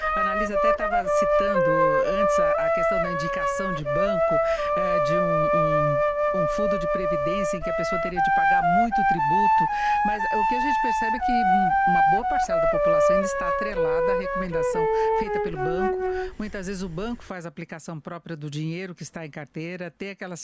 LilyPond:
\new Staff \with { instrumentName = "flute" } { \time 4/4 \tempo 4 = 118 dis''4 d''8 dis''16 f''16 d''4 c''4 | d''4 e''4 cis''4. d''8 | e''4 d''2.~ | d''2. e''4 |
g''4 f''8 g''8 a''4 gis''4 | a''2 fis''4 g''4 | fis''8 e''8 d''4 cis''4 b'4 | cis''8 b'8 a'4 gis'8 fis'4. | }